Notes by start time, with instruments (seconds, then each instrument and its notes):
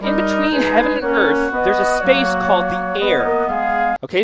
0.00 bassoon G3, clarinet D#4, oboe A#4, flute D#5
0.50 bassoon G#3, oboe G#4, flute B4
1.00 bassoon A#3, clarinet C#4, oboe F#4, flute C#5
1.51 clarinet B3, bassoon B3, flute D#5
2.00 bassoon F#3, clarinet A#3, flute C#5
2.98 bassoon B3, clarinet B3, flute D#5
3.23 bassoon A#3
3.48 bassoon G#3, oboe G#4, flute F5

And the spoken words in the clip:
in between heaven and earth, there's a space called the air. Okay,